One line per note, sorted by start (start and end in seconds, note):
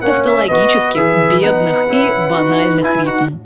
0.00 0.48 A#3
0.00 0.49 C#4
0.00 0.47 C#5
0.00 0.23 F#5
0.26 0.47 E5
0.47 0.95 B3
0.47 0.96 F#4
0.47 3.28 B4
0.47 0.94 D#5
0.94 1.42 E3
0.94 1.41 G#4
0.94 1.40 E5
1.41 1.89 B3
1.41 1.88 D#4
1.41 2.83 F#5
1.89 2.35 C#4
1.89 2.32 E4
2.32 2.82 D#4
2.32 2.79 F#4
2.83 3.05 E4
2.83 3.06 E4
2.83 3.06 G#5
3.05 3.28 D#4
3.05 3.28 F#4
3.05 3.28 F#5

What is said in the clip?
тавтологических, бедных и банальных рифм.